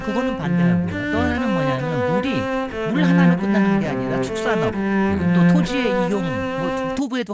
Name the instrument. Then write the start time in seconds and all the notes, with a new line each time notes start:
cello
0.00 C4
0.43 F3
0.91 D4
1.35 C4
1.80 B3
2.24 C4
2.71 A3
2.93 F3
3.38 G3
3.84 C3
4.28 A3
4.73 G3
5.18 F3
5.66 B3
6.11 C4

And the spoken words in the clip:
그거는 반대하고요. 또 네. 하나는 뭐냐면은 물이 물 하나로 끝나는 게 아니라 축산업 네. 또 토지의 이용 뭐 국토부에도